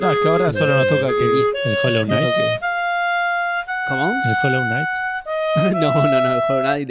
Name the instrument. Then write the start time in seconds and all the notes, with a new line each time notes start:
clarinet
0.00 G#4
0.54 C5
1.06 G#4
1.53 C#5
2.08 D#5
2.61 F5
3.66 F#5
5.25 D#5
5.72 E5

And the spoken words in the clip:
No, es que ahora solo nos toca que. Tenía- El Hollow Knight. que- ¿Cómo? El Hollow Knight. No, no, no, el Hollow Knight.